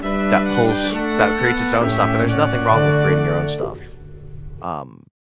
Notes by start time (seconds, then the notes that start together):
0.00 G3 D4 B4 E5
0.45 F#5
0.69 G5
0.91 A3 A4 F#5
1.37 B3
1.81 A2 C#4 G4 E5
2.26 F#4 D5
2.71 D3 A3